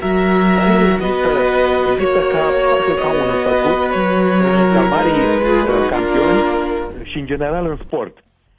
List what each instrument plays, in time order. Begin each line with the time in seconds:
0.00 cello F#3, viola F#4, violin A#4 E5
0.99 cello B3, violin B4 D#5
1.98 cello A#3, violin C#5
2.97 cello B3, violin D#5
3.51 violin B4
3.91 cello F#3, violin C#5
4.42 violin A#4
4.70 viola E4
4.91 cello G#3, viola D#4, violin B4
5.42 viola F4, violin G#4
5.67 viola D#4, violin F#4
5.91 cello A#3, viola D4, violin F4 A#4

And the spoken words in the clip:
Daniel, există, există ca, parcă ca un făcut, uh, ca mari uh, campioni uh, și în general în sport,